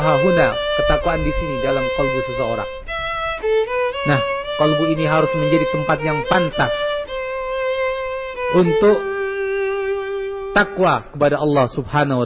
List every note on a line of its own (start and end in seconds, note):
0.00 0.51 C5
0.51 1.00 D5
1.00 2.83 C5
2.87 3.39 E5
3.42 3.66 A4
3.66 3.92 B4
3.92 4.43 C#5
4.43 4.95 D5
4.95 5.98 C5
5.98 6.24 A#4
6.24 6.50 C5
6.52 7.04 D5
7.07 8.35 C5
8.35 8.61 B4
8.63 8.86 A4
8.86 10.95 G4